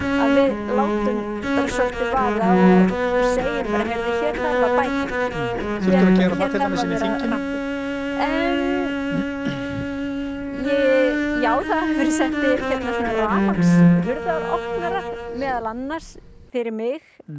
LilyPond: \new Staff \with { instrumentName = "cello" } { \time 4/4 \tempo 4 = 124 cis'4 gis2 cis'8 b8 | ais8 gis8 fis4 b4 ais8 gis8 | ais4 b4 cis'8 b8 ais8 gis8 | fis4 cis'2.~ |
cis'1~ | cis'2 d'2 | dis'4. d'8 c'8 ais8 a8 g8 | f4 ais2. | }